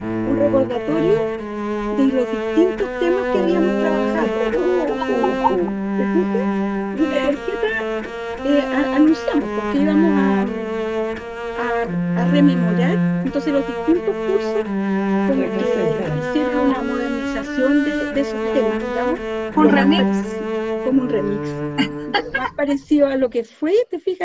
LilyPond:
\new Staff \with { instrumentName = "cello" } { \time 4/4 \tempo 4 = 86 a,4 a4 gis4 a4 | b4 c'4 a8 b8 c'4 | g2 c'8 ais8 a8 ais8 | c'4 ais8 gis8 g4 a4 |
ais4 f2 ais4 | a4 g4 a4 b4 | cis'4 d'4 a4 b8 a8 | g4 a4 d2 | }